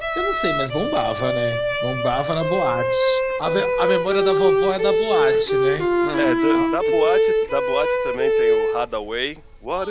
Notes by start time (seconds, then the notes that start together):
0.00 E5
0.69 D5
2.39 C5
3.42 B4
4.07 G4
4.78 A4
5.47 G4
5.79 F4
6.13 E4
6.79 A4
7.48 B4
8.17 A4